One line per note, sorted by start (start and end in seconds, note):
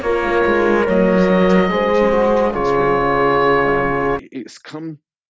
0.00 0.42 A#3
0.00 0.84 F4
0.00 1.69 A#4
0.00 0.85 C#5
0.46 0.88 G#3
0.84 1.70 F#3
0.84 1.67 C#5
0.84 2.53 D#5
1.69 2.53 G#3
1.69 2.11 G#4
1.69 2.52 C5
2.11 2.53 F#4
2.52 4.19 C#3
2.52 4.19 F4
2.52 4.19 G#4
2.52 4.19 C#5